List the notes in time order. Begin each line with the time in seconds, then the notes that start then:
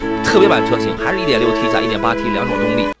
0.00 A2 C#4 E4 A4
0.97 A3 E4 A4 C#5
1.95 G#3 B4
2.46 D4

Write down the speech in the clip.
特别版车型，还是一点六 T 加一点八 T 两种动力。